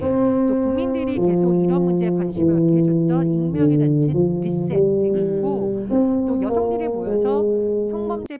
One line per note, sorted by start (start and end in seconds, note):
0.01 1.16 C4
1.16 2.34 F3
2.36 3.51 E3
3.51 4.10 D3
4.13 4.71 F3
4.71 5.88 G3
5.90 6.49 C4
6.49 7.05 A#3
7.05 8.23 G#3